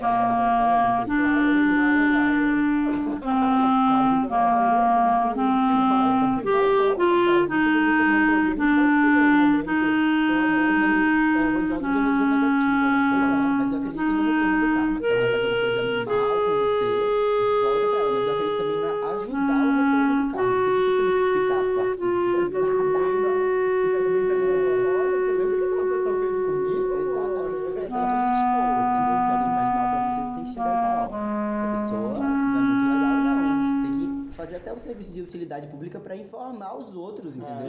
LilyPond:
\new Staff \with { instrumentName = "clarinet" } { \time 4/4 \tempo 4 = 56 ais4 d'2 c'4 | ais4 c'4 g'8 f'8 dis'4 | d'4 dis'2 cis'4~ | cis'4 dis'4 ais'4 gis'4~ |
gis'2 cis'4 fis'4~ | fis'8 f'8 fis'2.~ | fis'2 b2~ | b8 ais8 gis4 cis'2 | }